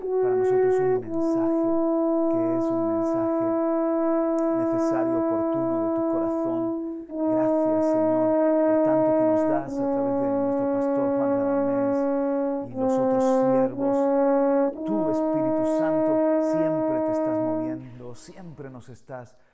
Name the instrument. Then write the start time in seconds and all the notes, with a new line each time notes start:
horn
0.00 F#4
1.02 E4
7.08 D#4
9.65 C#4
12.70 C4
13.71 C#4
14.75 D#4